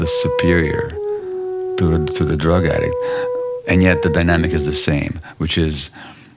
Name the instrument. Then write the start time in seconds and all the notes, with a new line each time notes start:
horn
0.00 B4
0.59 A#4
0.92 G#4
1.19 F#4
2.42 B4
3.64 A#4
4.25 F#4